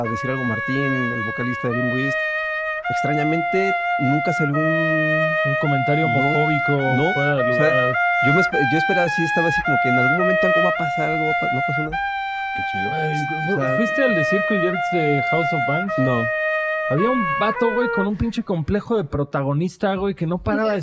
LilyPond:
\new Staff \with { instrumentName = "trumpet" } { \time 4/4 \tempo 4 = 106 cis''2. dis''4~ | dis''4 f''2. | dis''2 f''2 | fis''4 dis''4 f''4 g''4 |
gis''4 f''4 dis''4 f''4~ | f''4 g''2. | dis''2 f''2 | dis''2 cis''4 b'8 ais'8 | }